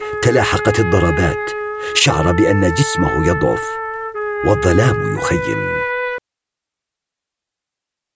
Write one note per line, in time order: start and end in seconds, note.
0.00 2.05 G#4
2.08 4.14 A4
4.14 5.16 G#4
5.16 6.18 B4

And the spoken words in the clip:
تلاحقت الضربات. شعر بأن جسمه يضعف. والظلام يخيم.